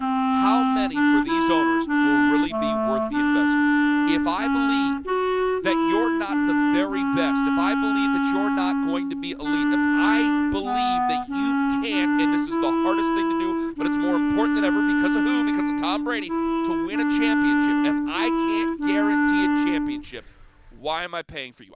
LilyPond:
\new Staff \with { instrumentName = "clarinet" } { \time 4/4 \tempo 4 = 96 c'4. d'8 e'4 d'4 | a4 d'2 cis'4 | fis'4 e'4 d'4 cis'4~ | cis'2. d'4~ |
d'4 b4 cis'4 d'4 | e'2 d'2~ | d'2 e'4 d'4~ | d'4 e'4 d'2 | }